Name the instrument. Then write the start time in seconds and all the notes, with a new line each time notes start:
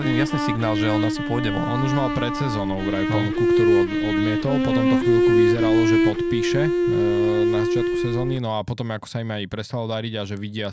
viola
0.00 D#4
0.29 D4
0.60 D#4
1.15 D4
2.78 D#4
3.35 F4
3.87 D#4
4.47 C4
5.01 F4
5.58 E4
6.14 F4